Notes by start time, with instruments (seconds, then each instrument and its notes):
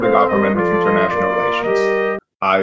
0.00 tuba A3, trombone C4, horn C5, trumpet F5
0.28 tuba G3, horn A#4, trumpet D#5
0.54 tuba F3, trombone F4, horn A4, trumpet D5
0.84 trumpet D#5
1.09 tuba A#3, horn A#4, trumpet D5
1.63 tuba G3, trombone G4, trumpet D#5